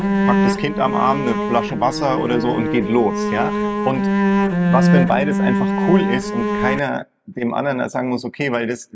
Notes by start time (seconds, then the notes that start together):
0.00 G3
0.56 G#3
1.70 D#3
2.81 G#3
3.94 G3
4.50 F3
5.09 G3
6.22 G#3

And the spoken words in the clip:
packt das Kind am Arm, eine Flasche Wasser oder so und geht los, ja. Und was, wenn beides einfach cool ist und keiner dem anderen sagen muss, okay, weil das